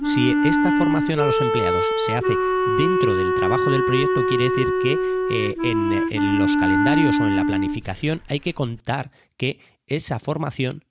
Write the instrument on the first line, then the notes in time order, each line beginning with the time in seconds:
clarinet
0.00 D4
1.14 A4
2.20 F#4
5.54 E4
6.13 D4